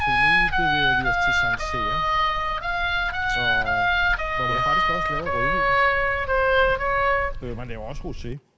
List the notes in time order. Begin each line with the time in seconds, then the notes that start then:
0.00 G#5
0.51 F#5
1.04 F5
1.59 D#5
2.61 F5
3.12 F#5
3.65 F5
4.18 D#5
5.25 C#5
6.27 C5
6.78 C#5